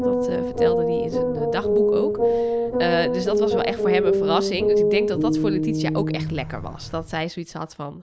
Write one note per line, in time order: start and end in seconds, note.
0.00 0.54 B3
0.57 1.10 A#3
1.12 1.36 B3
1.36 1.62 A#3
1.62 2.16 G#3
2.18 2.72 A#3
2.72 3.24 B3
3.24 3.50 G#3
3.50 3.77 A#3
3.77 4.02 G#3
4.02 4.56 G3
4.59 5.12 G#3
5.14 6.21 D#3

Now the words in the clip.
Dat eh, vertelde hij in zijn dagboek ook. Dus dat was wel echt voor hem een verrassing. Dus ik denk dat dat voor Letitia ook echt lekker was. Dat zij zoiets had van...